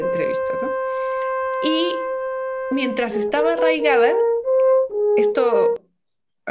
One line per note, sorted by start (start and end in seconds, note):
0.00 3.10 C5
3.10 3.32 G#4
3.35 3.55 A#4
3.55 3.78 B4
3.78 4.44 A#4
4.44 4.88 C5
4.89 5.34 G#4
5.34 5.76 A#4